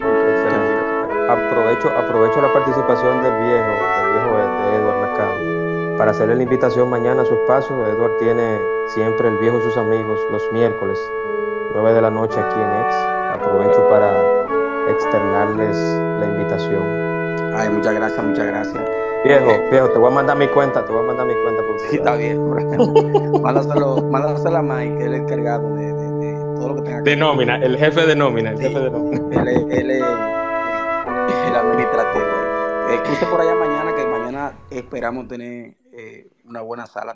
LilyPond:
<<
  \new Staff \with { instrumentName = "trumpet" } { \time 4/4 \tempo 4 = 56 a'4 b'4 cis''8 d''8 e''4 | d''2 cis''2~ | cis''2.~ cis''8 d''8~ | d''8 e''4 cis''4 b'4.~ |
b'4. e''4 d''4 cis''8~ | cis''8 fis''2.~ fis''8~ | fis''1 | e''4 d''2 cis''4 | }
  \new Staff \with { instrumentName = "horn" } { \time 4/4 e'2 a'2~ | a'8 b'16 a'16 gis'4 a'2~ | a'1~ | a'8 b'4 a'4 gis'4.~ |
gis'4. a'4 b'4 a'8~ | a'1~ | a'1~ | a'4 b'2 a'4 | }
  \new Staff \with { instrumentName = "trombone" } { \time 4/4 cis'4 e'2~ e'8 fis'16 g'16 | fis'4 e'2.~ | e'2.~ e'8 fis'8~ | fis'8 b4 cis'8 d'8 e'4.~ |
e'1~ | e'8 d'2.~ d'8~ | d'1 | e'4 fis'4 e'2 | }
  \new Staff \with { instrumentName = "tuba" } { \time 4/4 a4 gis4 a8 b8 cis'4 | b4 e4 a2~ | a2~ a8 gis4 fis8~ | fis8 gis4 a4 e4.~ |
e8 e'8 d'8 cis'8 b8 a8 gis8 a8~ | a8 d2.~ d8~ | d2. d'4 | cis'4 b8 a8 gis4 a4 | }
>>